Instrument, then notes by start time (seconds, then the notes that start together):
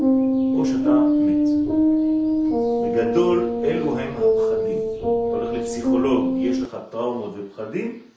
tuba
0.00 C4
0.83 D4
1.69 D#4
2.50 A#3
4.17 A3
5.02 A#3
5.83 C4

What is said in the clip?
או שאתה מת. בגדול, אלו הם הפחדים. אתה הולך לפסיכולוג, יש לך טראומות ופחדים,